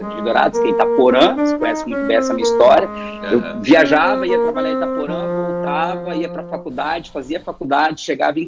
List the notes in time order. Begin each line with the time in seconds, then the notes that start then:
0.00 G#3
0.52 A#3
1.07 C4
1.35 D4
1.59 D#4
1.89 C#4
2.13 C4
2.39 A#3
2.64 G#3
3.70 C#4
4.02 C4
4.27 A#3
4.53 C4
5.06 F3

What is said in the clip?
aqui de Dourados, que é Itaporã, você conhece muito bem essa minha história. Uhum. Eu viajava, ia trabalhar em Itaporã, voltava, ia para a faculdade, fazia faculdade, chegava em